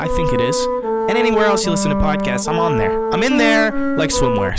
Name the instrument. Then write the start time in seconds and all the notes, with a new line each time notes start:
bassoon
0.00 B3
0.81 A3
1.62 G3
2.43 A3
3.28 D4
3.68 C#4
4.10 B3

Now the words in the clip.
I think it is. And anywhere else you listen to podcasts, I'm on there. I'm in there like swimwear.